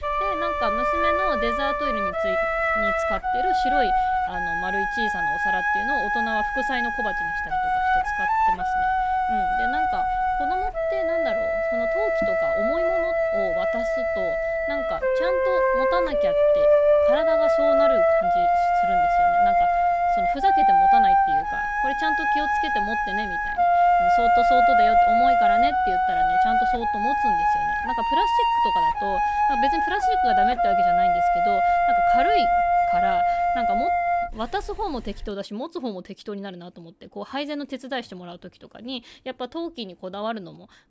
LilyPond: \new Staff \with { instrumentName = "flute" } { \time 4/4 \tempo 4 = 56 d''2 e''4 fis''4 | gis''2. fis''8 gis''16 a''16 | fis''2 e''2~ | e''2 c''4 d''4 |
e''4 f''2 g''4 | gis''2 f''2 | fis''4 gis''4 ais''4 gis''4 | fis''8 f''2.~ f''8 | }